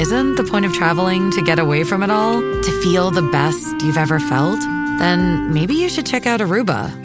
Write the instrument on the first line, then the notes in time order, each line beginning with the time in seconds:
clarinet
0.00 F#4
0.48 F4
2.05 G4
3.07 F4
3.60 D#4
4.11 D4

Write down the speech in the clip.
Isn't the point of traveling to get away from it all? To feel the best you've ever felt? Then maybe you should check out Aruba.